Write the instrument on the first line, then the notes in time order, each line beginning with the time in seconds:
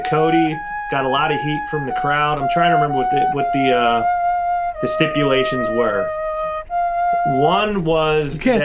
flute
0.00 F#5
0.49 G#5
1.88 F#5
2.39 F5
2.87 F#5
3.35 F5
4.74 D#5
6.69 F5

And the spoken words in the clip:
Cody, got a lot of heat from the crowd. I'm trying to remember what the what the uh, the stipulations were. One was You can't